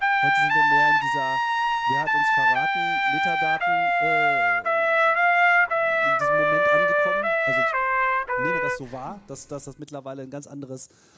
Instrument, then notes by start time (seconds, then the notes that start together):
trumpet
0.00 G5
0.49 A5
1.01 A#5
2.06 A5
2.55 G5
3.59 F5
4.64 E5
5.15 F5
5.69 E5
6.20 D5
7.22 E5
7.73 C5
8.28 B4